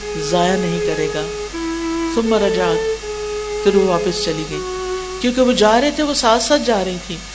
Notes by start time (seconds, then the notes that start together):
0.00 G#4
1.52 E4
2.23 A4
3.01 G#4
4.50 F#4